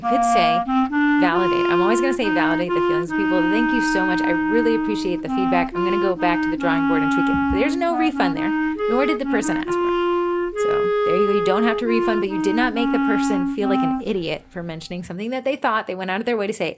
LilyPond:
\new Staff \with { instrumentName = "clarinet" } { \time 4/4 \tempo 4 = 137 ais4. c'8 d'4 f'4~ | f'4 dis'4 f'4 dis'4~ | dis'1 | c'4 f'4 dis'4 cis'4~ |
cis'2 b8 cis'8 dis'4 | gis'4 cis'8 dis'8 f'2 | gis'2. f'4 | dis'4 cis'2 c'4 | }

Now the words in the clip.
could say, "Validate." I'm always going to say validate the feelings of people. Thank you so much. I really appreciate the feedback. I'm going to go back to the drawing board and tweak it. There's no refund there, nor did the person ask for it. So there you go. You don't have to refund, but you did not make the person feel like an idiot for mentioning something that they thought they went out of their way to say.